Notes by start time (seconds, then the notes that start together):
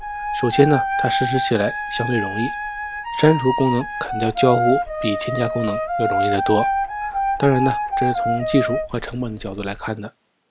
0.00 G#5
0.50 G5
1.52 G#5
3.03 A#5
3.80 G#5
4.06 F#5
4.34 F5
4.86 D#5
5.87 F5
6.35 G5
6.87 G#5
7.13 G5
7.38 G#5
7.90 G5
8.14 F5
8.39 D#5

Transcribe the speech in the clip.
首先呢，它实施起来相对容易。删除功能、砍掉交互比添加功能要容易得多。当然呢，这是从技术和成本的角度来看的。